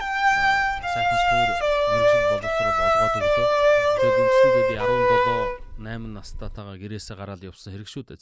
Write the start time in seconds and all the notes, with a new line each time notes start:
0.00 G5
0.82 F5
1.60 D5
2.42 E5
3.20 D5
3.97 C5
4.79 B4